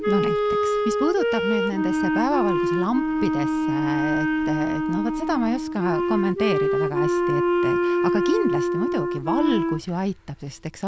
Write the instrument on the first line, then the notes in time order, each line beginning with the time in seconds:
clarinet
0.00 G#4
1.16 A#4
1.72 D#4
2.28 F4
2.88 D#4
5.77 F4
6.35 G4
6.92 F4
9.22 E4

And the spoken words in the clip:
no näiteks. mis puudutab nüüd nendesse päevavalguse lampidesse, et, et noh, vot seda ma ei oska kommenteerida väga hästi, et aga kindlasti muidugi valgus ju aitab, sest eks